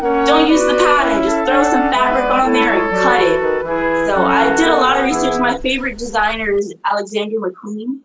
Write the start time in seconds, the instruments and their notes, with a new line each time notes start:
0.00 bassoon A#3, clarinet C#4, oboe C#5, flute F#5
0.47 bassoon B3, clarinet F#4, oboe B4, flute D5
0.97 bassoon C#4, clarinet E4, flute E5
1.26 oboe A4
1.45 clarinet D4, bassoon D4, flute F#5
1.69 clarinet C#4
1.94 bassoon G#3, clarinet B3, oboe B4, flute E5
2.17 flute D5
2.42 bassoon A3, clarinet E4, oboe A4, flute C#5
2.69 bassoon G#3
2.90 bassoon F#3, clarinet F#4, flute D5
3.14 bassoon E3, flute C#5
3.40 bassoon D#3, flute B4
3.61 bassoon E3, clarinet E4, oboe G#4
4.13 bassoon F#3, clarinet C#4, oboe F#4, flute A4
4.38 bassoon E3
4.60 bassoon D#3, clarinet B3
4.87 bassoon B2
5.08 bassoon E3, oboe E4, flute G#4